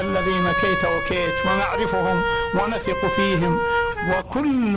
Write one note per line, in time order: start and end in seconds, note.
0.00 1.13 C#5
1.14 1.70 C5
1.71 2.84 A#4
2.84 3.40 C5
3.40 3.95 A#4
3.95 4.22 G#4